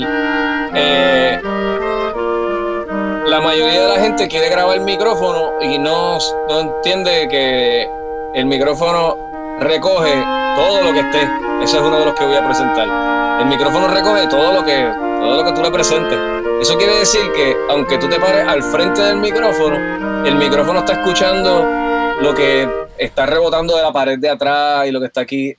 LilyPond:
<<
  \new Staff \with { instrumentName = "flute" } { \time 4/4 \tempo 4 = 84 g''4 f''4 dis''4 d''4 | dis''4 f''4 g''2~ | g''1~ | g''2 gis''4 ais''4 |
gis''4 g''4 gis''4 g''4~ | g''4 f''4 dis''4 d''4 | c''2 ais'2 | dis''4 f''2 dis''4 | }
  \new Staff \with { instrumentName = "oboe" } { \time 4/4 ais'4 a'4 ais'8 c''8 ais'4~ | ais'1~ | ais'1~ | ais'2 c''4 gis'4 |
ais'1~ | ais'2 c''4 ais'4~ | ais'4 a'4 f'4 g'8 gis'8 | ais'4 c''4 ais'2 | }
  \new Staff \with { instrumentName = "clarinet" } { \time 4/4 d'4 c'4 g'4 f'4 | dis'4. d'8 dis'2~ | dis'1~ | dis'2. cis'8 dis'8 |
f'4 dis'4 ais4 dis'4~ | dis'4 f'2. | g'4 f'8 dis'8 d'4 dis'4~ | dis'2 d'4 g'4 | }
  \new Staff \with { instrumentName = "bassoon" } { \time 4/4 dis4 f4 g8 a8 ais8 gis8 | g8 dis8 ais4 dis2~ | dis1~ | dis4 dis'4 c'4 cis'4 |
d'4 dis'4 d'4 dis'4~ | dis'4 d'4 a4 ais4 | dis4 f4 ais,4 dis8 f8 | g4 gis4 ais4 dis4 | }
>>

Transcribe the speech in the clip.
eh, la mayoría de la gente quiere grabar el micrófono y no, no entiende que el micrófono recoge todo lo que esté. Eso es uno de los que voy a presentar. El micrófono recoge todo lo que, todo lo que tú le presentes. Eso quiere decir que aunque tú te pares al frente del micrófono, el micrófono está escuchando lo que está rebotando de la pared de atrás y lo que está aquí.